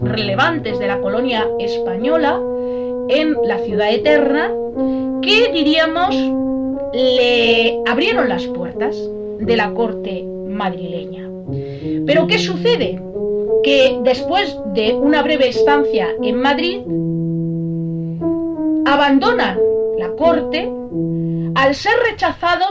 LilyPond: \new Staff \with { instrumentName = "tuba" } { \time 4/4 \tempo 4 = 89 b,4 b4 ais4 b4~ | b4 ais8 gis8 ais4 c'4 | cis'4 c'4 cis'4 ais4 | b4 gis4 fis2~ |
fis4 cis8 dis8 f4 fis8 gis8 | a8 b8 cis'4 b4 a4 | b4 e2 e'8 dis'8 | cis'8 b8 a4 b4 e4 | }